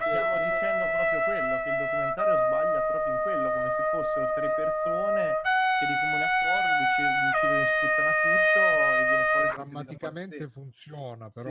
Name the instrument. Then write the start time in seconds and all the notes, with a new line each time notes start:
trumpet
0.00 E5
2.17 D#5
5.44 F#5
7.33 D#5